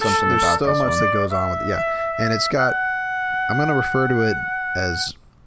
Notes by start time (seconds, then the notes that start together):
0.00 A4
0.65 D5
1.30 E5
2.56 F#5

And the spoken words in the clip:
something There's so much one. that goes on with it. yeah, and it's got. I'm going to refer to it as